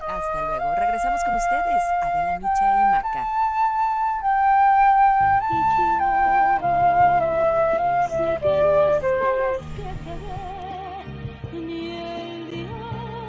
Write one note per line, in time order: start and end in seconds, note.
0.00 0.58 D#5
0.58 2.38 F5
2.42 3.02 G5
3.02 4.21 A5
4.21 5.40 G5
5.40 5.99 A5
5.99 6.59 G5
6.61 7.20 F5
7.20 7.77 E5
7.77 8.07 F5
8.09 8.39 E5
8.41 9.01 D5
9.01 9.61 C5